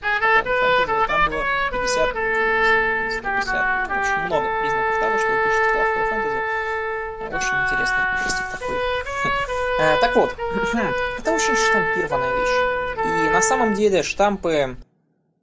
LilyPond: \new Staff \with { instrumentName = "oboe" } { \time 4/4 \tempo 4 = 139 gis'8 a'8 b'4 a'8 d''8 cis''4 | b'4 a'2~ a'8 g'8 | fis'4 g'4 a'2~ | a'1~ |
a'4 fis'2. | b'4 cis''4 b'2 | ais'4 b'4 a'2 | b'2 a'2 | }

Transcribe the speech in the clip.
по поводу фэнтези, и там было 50, 150, ну, в общем, много признаков того, что вы пишете плохое фэнтези. Э, очень интересный крестик такой. Э, так вот, это очень штампированная вещь. И на самом деле штампы...